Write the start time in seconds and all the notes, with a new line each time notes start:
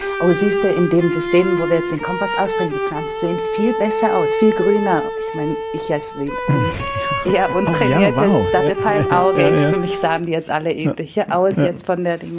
0.00 G4
0.98 F4
1.98 A#4
2.46 A4
2.70 G4
2.94 A4
6.27 B4
6.78 C#5
7.26 B4
8.26 A4
8.74 G4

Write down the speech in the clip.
oh, siehst du, in dem System, wo wir jetzt den Kompost ausbringen, die Pflanzen sehen viel besser aus, viel grüner. Ich meine, ich als un eher untrainiertes oh, ja, wow. Dattelpalmauge, ja, ja, für mich sahen die jetzt alle ähnlich aus jetzt von der Ding,